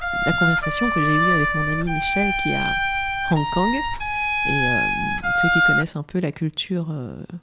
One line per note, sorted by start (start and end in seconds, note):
0.00 0.61 F5
0.61 1.84 D5
1.86 3.35 G5
3.35 3.96 A#5
3.99 5.22 G#5
5.22 5.84 F5